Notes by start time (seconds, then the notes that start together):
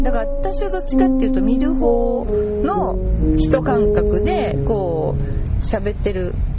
0.00 C#4
0.90 C4
1.80 A#3
2.26 G#3
2.73 F#3
3.18 D#3
3.64 G#3
4.52 C#3